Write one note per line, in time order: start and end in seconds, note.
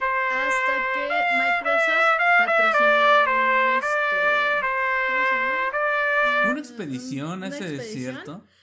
0.00 1.09 C5
1.09 1.63 F5
1.64 2.18 E5
2.18 2.45 F5
2.47 2.73 E5
2.73 3.26 D5
3.26 3.81 C5
3.81 4.62 D5
4.62 5.71 C5
5.72 6.54 D5